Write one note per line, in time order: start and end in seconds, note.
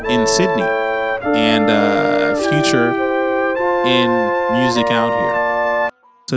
0.00 1.18 A3
0.00 1.18 E4
0.00 1.22 C#5
0.00 0.60 A5
0.60 1.18 G5
1.21 2.39 D4
1.21 1.78 A4
1.21 2.97 D5
1.21 2.38 F5
1.78 2.37 A#4
2.37 3.57 E4
2.37 3.55 G4
2.37 3.55 G5
2.97 4.74 C5
3.55 5.89 F4
3.55 4.74 F4
3.55 4.73 A5
4.74 5.89 A#3
4.74 5.89 D5
4.74 5.34 A#5
5.34 5.89 A5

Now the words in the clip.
in Sydney and uh, future in music out here. So